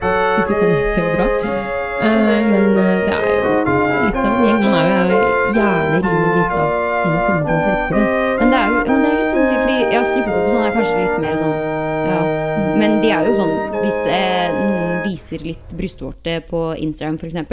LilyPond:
<<
  \new Staff \with { instrumentName = "trumpet" } { \time 4/4 \tempo 4 = 127 fis''4 dis''2 f''4~ | f''4.~ f''16 dis''2 f''16~ | f''8. g''2 f''4 g''16~ | g''8. a''4 f''2 g''16~ |
g''8. dis''4 f''4 g''4 gis''16~ | gis''8. g''4 f''2 g''16~ | g''1 | ais''4 gis''2. | }
  \new Staff \with { instrumentName = "horn" } { \time 4/4 cis''2 c''4 cis''4~ | cis''2~ cis''8. c''4 gis'16~ | gis'8. cis''4 c''2 ais'16~ | ais'8. a'4 d''2~ d''16~ |
d''8. c''4. ais'4. c''16~ | c''8. g'4 c''4 ais'4~ ais'16~ | ais'1~ | ais'4 c''2. | }
  \new Staff \with { instrumentName = "trombone" } { \time 4/4 a'4 gis'2.~ | gis'8. ais'2 gis'8 fis'8 f'16~ | f'16 e'8 f'4 e'4 f'4 e'16~ | e'8. f'2. d'16~ |
d'8. g'4 f'4 dis'4~ dis'16~ | dis'2~ dis'8. d'4 dis'16~ | dis'1~ | dis'1 | }
  \new Staff \with { instrumentName = "tuba" } { \time 4/4 fis4 gis2 cis'4~ | cis'8 c'16 ais8 gis8 fis4 gis4 cis16~ | cis8. c'8 ais8 c'4 a4 g16~ | g8. f4 ais2 b16~ |
b8. c'4 d'4 dis'4 c'16~ | c'8. ais4 gis4 ais4 dis16~ | dis2~ dis8. dis'4~ dis'16 | g4 gis2. | }
>>